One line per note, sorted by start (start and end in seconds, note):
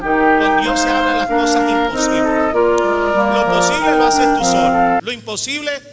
0.00 0.62 D#3
0.00 1.26 D#4
0.00 0.62 G4
0.00 0.65 G5
0.62 1.25 G#3
0.62 1.26 C5
0.62 1.91 F5
1.27 1.90 A#3
1.27 1.89 D4
1.27 2.23 A#4
1.90 2.52 C4
1.90 2.52 D#4
1.90 2.54 D#5
2.24 2.54 A4
2.52 2.83 A#3
2.52 3.14 F4
2.52 4.72 A#4
2.52 3.79 D5
2.84 3.13 G#3
3.13 3.44 G3
3.13 3.77 A#3
3.45 3.76 F3
3.79 4.39 D#3
3.79 4.10 D#4
3.79 4.39 G5
4.10 4.39 D4
4.39 5.00 F3
4.39 5.00 C4
4.39 5.00 F5
4.72 5.00 A4